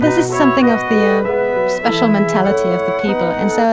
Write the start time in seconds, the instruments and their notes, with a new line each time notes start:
0.00 tuba B2, trombone D#4, horn F#4, trumpet B4
0.31 trombone E4, trumpet C#5
0.60 tuba B3, trombone F#4, horn B4, trumpet D#5
0.93 tuba A3
1.23 tuba G#3, trombone B3, trumpet E5
1.53 tuba F#3
1.82 tuba E3, trombone E4, horn A4
2.15 horn G#4
2.44 tuba A3, horn C#5, trumpet F#5
3.05 tuba B3, trombone D#4, horn B4
3.38 horn A4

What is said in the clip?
this is something of the uh, special mentality of the people. And so